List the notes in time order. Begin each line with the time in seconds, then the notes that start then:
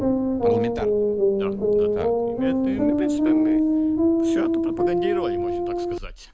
0.00 C4
0.39 A#3
0.79 G#3
1.17 G3
1.60 G#3
2.00 A#3
2.37 C4
2.78 D4
3.18 D#4
3.97 E4
4.78 F4